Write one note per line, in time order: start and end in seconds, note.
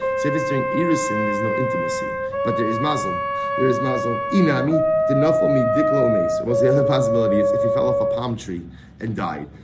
0.00 2.32 C5
2.32 4.67 C#5
4.70 6.46 D#5
6.47 8.24 C#5